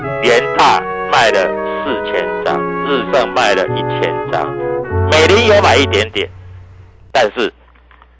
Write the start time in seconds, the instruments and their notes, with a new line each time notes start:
0.00 tuba C#3, trombone G#4, horn C#5, trumpet E5
0.34 horn B4
0.63 tuba F#3, trombone F#4, horn A#4, trumpet C#5
1.23 tuba G3, trombone D#4, trumpet D#5
1.55 trumpet C#5
1.83 tuba G#3, horn G#4, trumpet B4
2.15 tuba F#3
2.44 tuba F3, trombone C#4, trumpet C#5
3.04 tuba F#3, horn F#4, trumpet B4
3.34 trumpet A4
3.64 tuba B2, trombone D4, trumpet G#4
4.26 tuba C#3, trombone C#4, horn F4
4.56 trombone B3
4.83 trombone A3, trumpet F#4
4.89 tuba F#2, horn C#4